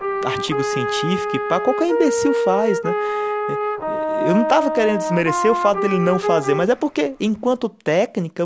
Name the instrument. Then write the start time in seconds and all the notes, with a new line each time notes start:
trombone
0.00 G4
0.50 G#4
1.88 A#4
2.83 G#4
3.81 D#4
5.24 F4
5.74 G4
6.22 G#4
6.42 G4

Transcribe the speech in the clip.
artigo científico, para qualquer imbecil faz, né? Eu não estava querendo desmerecer o fato dele não fazer, mas é porque, enquanto técnica,